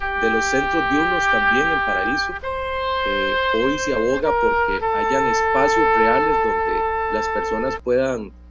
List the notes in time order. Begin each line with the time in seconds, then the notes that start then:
0.00 G4
2.43 C5
4.23 A#4
4.80 A4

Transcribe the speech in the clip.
de los centros diurnos también en Paraíso. Eh, hoy se aboga porque hayan espacios reales donde las personas puedan